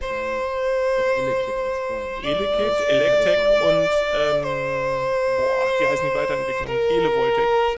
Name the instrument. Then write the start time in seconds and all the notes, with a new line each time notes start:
violin
0.01 C5
2.23 D5
4.43 C5
6.67 A#4